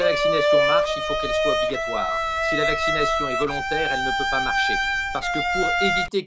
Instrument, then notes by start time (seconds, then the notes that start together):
violin
0.00 D5
0.84 D#5
1.73 E5
3.47 G5
5.21 F5